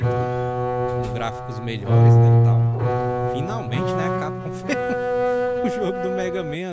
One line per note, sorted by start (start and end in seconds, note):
0.01 1.87 B2
1.87 2.80 A#2
2.81 3.75 B2
3.75 4.68 F#3
4.68 6.55 B3